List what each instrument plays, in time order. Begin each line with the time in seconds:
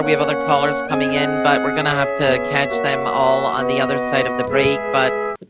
0.00 tuba A#3, trombone C#4, horn C#5, trumpet F#5
0.87 tuba C4, trombone G#4, horn D#5, trumpet G#5
1.14 trumpet F#5
1.79 tuba C#4, horn C#5, trumpet E5
2.25 tuba B3
2.69 tuba A#3, trombone F#4
3.57 tuba B3, horn B4, trumpet D#5
4.47 tuba G#3, trombone G#4, trumpet E5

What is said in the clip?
We have other callers coming in, but we're going to have to catch them all on the other side of the break. But